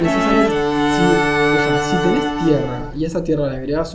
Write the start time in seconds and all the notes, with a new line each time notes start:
0.00 A3 C#4 A4 E5
0.47 D3 D4 F#5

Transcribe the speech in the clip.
necesarias. Si, o sea, si tenés tierra y esa tierra le agregas